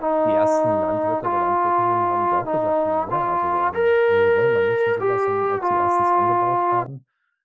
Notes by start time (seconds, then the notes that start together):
0.00 D#4
1.23 F4
2.45 D#4
3.10 F4
3.74 A#4
5.00 G4
5.61 F4